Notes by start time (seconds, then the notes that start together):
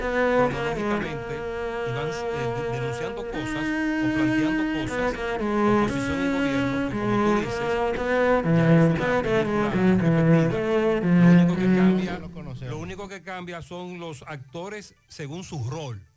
0.00 B3
0.52 A#3
0.76 G#3
1.03 A#3
3.33 D#4
4.88 B3
5.14 A#3
5.39 G#3
5.88 C#4
6.92 G#3
7.43 A#3
7.97 B3
8.44 E3
8.99 B3
9.24 A3
9.45 G#3
9.73 F#3
10.01 E3
10.50 A3
11.01 F3
11.55 F#3